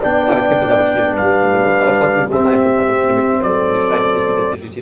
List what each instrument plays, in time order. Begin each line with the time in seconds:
0.00 tuba B3, trombone D4, horn D5, trumpet G5
1.14 tuba G3, horn B4, trumpet F5
2.27 trombone C4, horn G4, trumpet E5
2.33 tuba C4
3.42 tuba F#3, horn A4, trumpet D5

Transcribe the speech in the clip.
Arbeitskämpfe sabotiert im gewissen Sinne, aber trotzdem großen Einfluss hat und viele Mitglieder. Also sie streitet sich mit der CGT